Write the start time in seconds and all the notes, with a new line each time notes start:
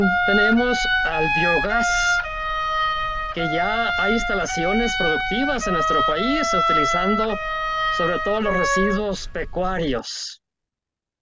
0.00 F5
0.56 F#5
1.11 G#5
1.69 F5
2.23 D#5
3.37 F5
4.47 F#5
5.59 D#5
6.15 E5
7.28 D#5
8.43 C#5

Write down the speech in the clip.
tenemos al biogás, que ya hay instalaciones productivas en nuestro país utilizando sobre todo los residuos pecuarios.